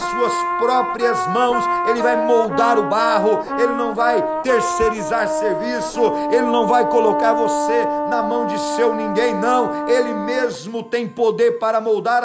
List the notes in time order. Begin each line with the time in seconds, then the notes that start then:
0.00 F4
1.00 F#4
1.51 F4
1.98 D#4
2.48 C#4
2.96 D#4
3.48 C#4
3.96 D#4
4.47 F4
4.96 D#4
5.93 D4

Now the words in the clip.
suas próprias mãos, ele vai moldar o barro, ele não vai terceirizar serviço, ele não vai colocar você na mão de seu ninguém, não, ele mesmo tem poder para moldar